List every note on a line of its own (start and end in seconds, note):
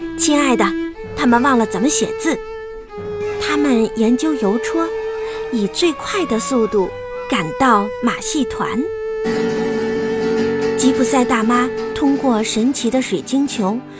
0.00 0.95 E4
0.95 2.88 A4
2.89 3.85 G#4
3.85 5.79 A4
5.81 6.77 C#5
6.77 8.20 B4
8.20 12.56 A4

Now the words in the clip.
亲爱的，他们忘了怎么写字。他们研究邮戳，以最快的速度赶到马戏团。”吉普赛大妈通过神奇的水晶球